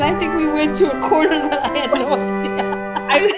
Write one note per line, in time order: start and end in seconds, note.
0.00 0.17 G3
0.00 0.41 G4
0.00 0.20 B4
0.00 0.82 D5
0.17 0.38 A3
0.17 0.40 A4
0.40 0.61 B3
0.40 0.61 D4
0.40 1.63 G4
0.61 0.82 G3
0.61 0.81 B3
0.82 1.23 C4
0.82 1.21 C4
0.82 1.23 E5
1.21 1.62 B3
1.21 1.63 D4
1.21 1.62 G5
1.62 2.04 C4
1.62 1.84 E4
1.62 2.05 C5
1.62 2.03 E5
1.86 2.06 F4
2.04 3.27 G3
2.04 3.28 G4
2.04 3.28 B4
2.04 3.28 D5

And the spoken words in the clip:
I think we went to a corner that I had no idea. I'm